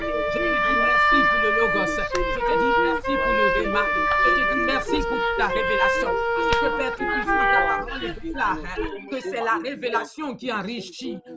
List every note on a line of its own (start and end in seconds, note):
0.00 2.10 D5
2.10 2.39 C5
2.39 2.99 A#4
3.03 3.63 C5
3.63 4.84 D5
4.87 5.47 A#4
5.48 6.05 C5
6.05 6.96 A#4
6.99 7.26 G#4
7.26 7.86 G4